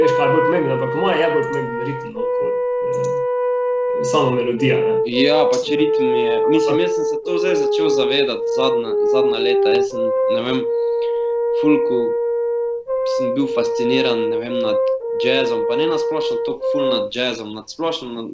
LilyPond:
\new Staff \with { instrumentName = "horn" } { \time 4/4 \tempo 4 = 112 b'4 ais'2. | b'1~ | b'8 a'4 b'4 a'4.~ | a'4. gis'2 ais'8~ |
ais'8 gis'4 g'4 c''4 ais'8~ | ais'1 | c''4 ais'2 c''4 | ais'2. c''4 | }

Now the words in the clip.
veš, kaj je bolj pomembno, ampak po mojem je bolj pomemben ritem, no, kot uh, sama melodija, ne. Ja, pač ritem je. Mislim, jaz sem se to zdaj začel zavedati zadnja, zadnja leta. Jaz sem, ne vem, fulku sem bil fasciniran vem, nad jazzom, pa ne na splošno toliko ful nad jazzom, nad splošno nad,